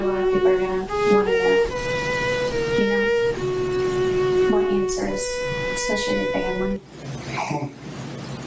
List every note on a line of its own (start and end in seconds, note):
0.00 0.84 F#4
0.88 1.26 G#4
1.26 1.68 A#4
1.69 2.51 B4
2.51 3.35 A#4
3.36 5.06 F#4
5.07 6.76 B4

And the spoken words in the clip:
a lot of people are going to want to know, you know, what answers, especially your family.